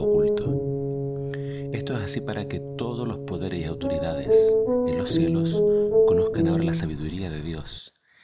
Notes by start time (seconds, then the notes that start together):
0.00 G#3
0.45 C#3
3.81 C#4
4.26 A3
4.66 B3
5.10 E3
5.52 G#3
5.91 A3
6.34 E3